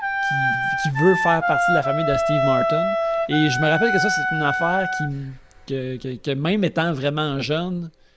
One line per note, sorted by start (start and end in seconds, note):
0.00 0.90 G5
0.94 1.39 A5
1.39 1.81 F5
1.81 3.28 E5
3.30 5.10 F#5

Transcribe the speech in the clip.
qui, qui veut faire partie de la famille de Steve Martin. Et je me rappelle que ça, c'est une affaire qui que, que- que même étant vraiment jeune,